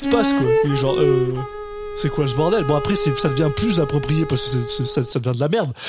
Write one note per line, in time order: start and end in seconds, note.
0.02 0.44 C#4
0.44 0.66 A4
0.68 0.85 G#4
0.85 1.30 F#4
1.36 5.13 G#4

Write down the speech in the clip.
se passe, quoi? Il est genre, euh, c'est quoi ce bordel? Bon après ça devient plus approprié parce que ça, ça devient de la merde.